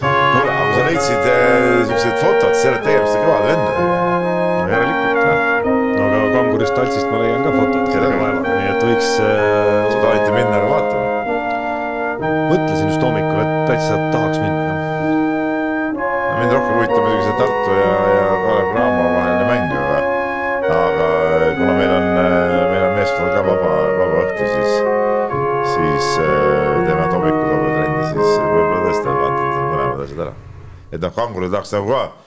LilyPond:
<<
  \new Staff \with { instrumentName = "trumpet" } { \time 4/4 \tempo 4 = 64 cis''8 dis''8 f''4 g''4 gis''4~ | gis''4 g''8 f''8 dis''4 f''4~ | f''4 g''4 gis''4 f''4~ | f''4 g''2.~ |
g''4 gis''4 ais''2 | gis''2 fis''2 | f''4 dis''2 cis''4~ | cis''4 dis''4 c''4 cis''4 | }
  \new Staff \with { instrumentName = "horn" } { \time 4/4 gis'4 cis''2 c''4~ | c''4 ais'4. gis'4.~ | gis'4 ais'4 c''2 | ais'1~ |
ais'4 cis''4. b'8 cis''8 ais'8 | dis''4 cis''2 dis''4 | cis''2 c''4 gis'4 | ais'2 gis'2 | }
  \new Staff \with { instrumentName = "trombone" } { \time 4/4 f'8 fis'8 gis'4 ais'4 dis'4 | f'8 dis'8 cis'4 dis'4 cis'4~ | cis'2 dis'2 | d'4 dis'2.~ |
dis'4 f'4 fis'2~ | fis'4 f'4 ais'4 gis'4~ | gis'4 ais'4 gis'8 fis'8 f'4 | fis'2 dis'4 f'4 | }
  \new Staff \with { instrumentName = "tuba" } { \time 4/4 cis4 cis'8 c'8 ais4 gis4 | f4 ais4 c'4 cis'4 | c'4 ais4 gis2 | ais4 dis2. |
dis'4 cis'8 b8 ais8 gis8 fis4 | b4 cis'2 c'4 | cis'4 fis4 gis4 cis4 | fis8 f8 dis4 gis4 cis4 | }
>>